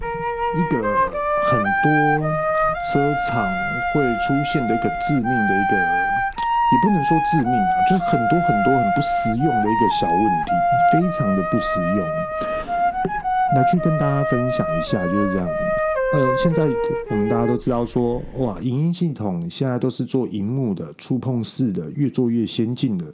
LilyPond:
\new Staff \with { instrumentName = "flute" } { \time 4/4 \tempo 4 = 109 ais'4. c''8 d''4 g''4 | dis''4 f''2.~ | f''4. g''2 ais''8~ | ais''8 gis''4 fis''4 f''4.~ |
f''4 fis''8 ais''8 gis''4 f''4 | dis''2. f''8 fis''16 gis''16 | fis''8 f''8 dis''2 cis''4 | dis''4 c''4 ais'4 gis'4 | }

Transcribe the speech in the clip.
一个很多车厂会出现的一个致命的一个，也不能说致命啊，就是很多很多很不实用的一个小问题，非常的不实用。来去跟大家分享一下，就是这样。呃，现在我们大家都知道说，哇，影音系统现在都是做荧幕的、触碰式的，越做越先进的。